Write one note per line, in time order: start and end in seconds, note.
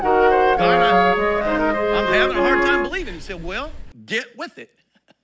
0.00 0.58 D#3
0.00 0.57 F#4
0.00 0.30 A#4
0.00 0.57 F#5
0.30 0.57 C5
0.57 0.86 F3
0.57 1.43 G#4
0.57 1.43 C#5
0.57 1.15 F5
0.90 1.16 F#3
1.16 2.31 G#3
1.16 2.32 D#5
1.44 1.73 D#4
1.44 1.59 C5
1.59 1.73 A#4
1.73 2.03 G#4
1.73 2.31 C5
2.03 2.31 F#4
2.31 2.89 C#3
2.31 2.89 F4
2.31 2.91 G#4
2.31 2.92 C#5